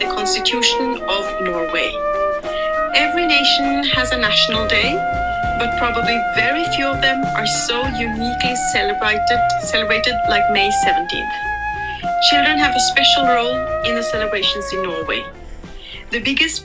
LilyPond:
\new Staff \with { instrumentName = "flute" } { \time 4/4 \tempo 4 = 125 fis'4 ais'4 dis''2 | d''4 dis''4 f''2 | dis''2 f''2~ | f''1 |
gis''8 fis''16 gis''16 fis''2 f''4 | dis''4 f''4 g''4 gis''4~ | gis''4 f''4 fis''4 f''4 | dis''2 cis''2 | }